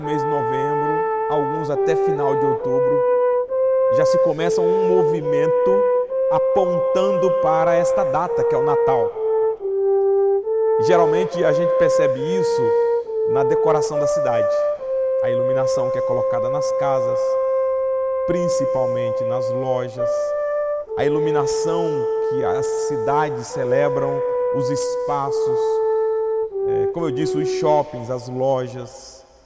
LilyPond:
\new Staff \with { instrumentName = "horn" } { \time 4/4 \tempo 4 = 69 a'2 g'8 a'8 b'4 | c''4 a'4 b'4 c''4~ | c''4. ais'4 a'8 g'4 | a'4 c''4 ais'4 a'4 |
d''4 c''2.~ | c''2. d''4 | a'2. b'4~ | b'4 a'4. g'8 fis'4 | }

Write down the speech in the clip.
mês de novembro, alguns até final de outubro, já se começa um movimento apontando para esta data, que é o Natal. Geralmente a gente percebe isso na decoração da cidade, a iluminação que é colocada nas casas, principalmente nas lojas, a iluminação que as cidades celebram, os espaços, é, como eu disse, os shoppings, as lojas,